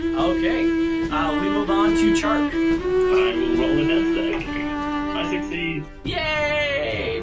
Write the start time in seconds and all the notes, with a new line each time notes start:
0.00 E4
1.10 D4
1.67 E4
2.22 D4
2.53 E4
2.79 F#4
3.32 E4
4.45 D4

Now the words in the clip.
Okay. Uh, we move on to Chark. I will roll a death save. I succeed. Yay!